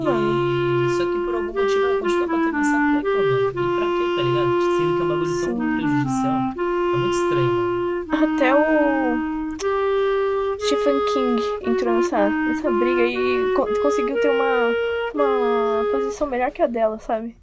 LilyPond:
\new Staff \with { instrumentName = "clarinet" } { \time 4/4 \tempo 4 = 119 f'2. g'4 | f'8 e'8 d'4 g'4 f'4~ | f'2. dis'8 d'8 | c'4 f'2. |
dis'2. g'4~ | g'4 gis'2 fis'8 f'8 | dis'4 f'4 fis'4 gis'4 | ais'2 gis'2 | }